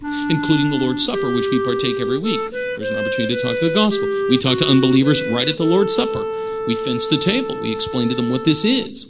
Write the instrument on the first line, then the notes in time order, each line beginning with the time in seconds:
clarinet
0.02 D4
1.11 G4
2.21 A4
2.52 B4
2.80 C5
3.31 B4
3.88 G4
4.43 F#4
5.01 B4
5.57 A4